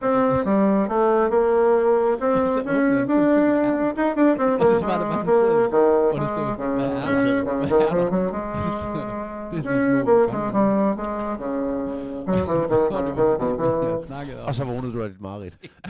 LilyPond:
\new Staff \with { instrumentName = "bassoon" } { \time 4/4 \tempo 4 = 137 c'4 g4 a4 ais4~ | ais4 c'4 cis'4 d'4~ | d'4 dis'8 d'8 c'8 ais8 gis4 | ais4 dis4 gis4 cis4 |
cis'4 cis8 dis8 f8 fis8 gis4~ | gis2 cis'4 ais8 gis8 | g4 gis4 cis2 | fis8 e8 dis8 cis8 dis8 b,8 e4 | }